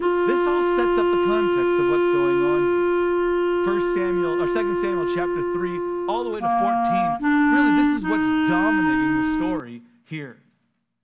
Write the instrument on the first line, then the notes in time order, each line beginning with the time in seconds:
clarinet
0.00 F4
6.39 A#3
7.19 D4
8.00 D#4